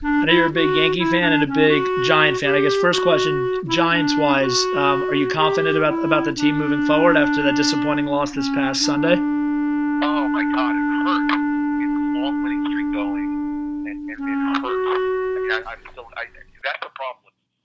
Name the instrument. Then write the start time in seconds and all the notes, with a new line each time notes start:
clarinet
0.02 D4
0.26 E4
0.53 F#4
0.96 E4
1.21 D4
1.46 C#4
1.67 F#4
2.42 G4
2.89 F#4
3.66 E4
3.89 D4
4.39 F#4
5.37 G4
5.85 E4
6.36 D4
8.31 C#4
8.78 D4
14.15 C#4
14.64 F#4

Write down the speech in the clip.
I know you're a big Yankee fan and a big Giant fan. I guess first question, Giants wise, um, are you confident about about the team moving forward after that disappointing loss this past Sunday? Oh my God, it hurt. Get this long winning streak going, and, and it hurts. I mean, I, I'm still. I, that's the problem with